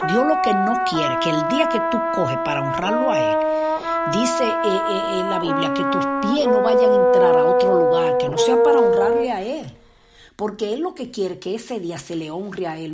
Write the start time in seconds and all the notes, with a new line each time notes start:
0.00 F#4
0.94 E4
2.85 D#4
3.81 E4
5.45 C#4
6.42 B3
8.32 A#3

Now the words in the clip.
Dios lo que no quiere, que el día que tú coges para honrarlo a Él, dice eh, eh, eh, la Biblia que tus pies no vayan a entrar a otro lugar, que no sea para honrarle a Él. Porque Él lo que quiere que ese día se le honre a Él.